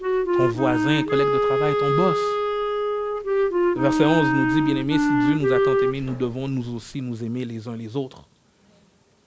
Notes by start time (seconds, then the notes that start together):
0.00 F#4
0.25 F4
0.54 D#4
1.06 G#4
3.23 G4
3.50 F4
3.75 D#4
4.86 D4
5.40 G4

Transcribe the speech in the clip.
ton voisin, collègue de travail, ton boss? Le verset 11 nous dit, bien aimé, si Dieu nous a tant aimés, nous devons nous aussi nous aimer les uns les autres.